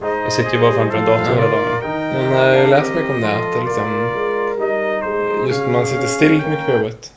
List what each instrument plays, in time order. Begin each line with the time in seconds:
0.00 tuba G#3, trombone D#4, horn C5, trumpet D#5
0.45 trombone G#4
0.67 tuba G3
0.89 tuba F3, trombone A4, trumpet F5
1.36 tuba A#3, trombone F4, horn A#4, trumpet D5
1.81 tuba D#3, trombone D#4, trumpet G5
2.31 tuba D#4
2.51 tuba D4, trombone D4, trumpet F5
2.72 tuba C4, trombone G4, trumpet D#5
3.19 tuba F3, trombone F4, horn A4
3.65 tuba A#3, horn A#4, trumpet D5
4.13 tuba G#3
4.56 tuba G3, trombone D#4, trumpet D#5
5.01 tuba G#3, horn G#4, trumpet C5
5.48 tuba C#3, trombone C#4, trumpet F5
5.96 tuba C#4
6.18 tuba C4
6.38 tuba A#3, horn A#4, trumpet G5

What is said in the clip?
Jag sitter ju bara framför en dator Ja. hela dagarna. Man har ju läst mycket om det, att det liksom... Just när man sitter still mycket på jobbet.